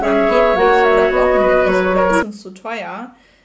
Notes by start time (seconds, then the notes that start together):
0.00 C#4 G#4 C#5 E5
0.28 B3
0.56 A#3 F#4 F#5
0.84 E5
1.10 B3 D#5
1.41 B4
1.66 F#3 C#5
1.96 A#4
2.09 E4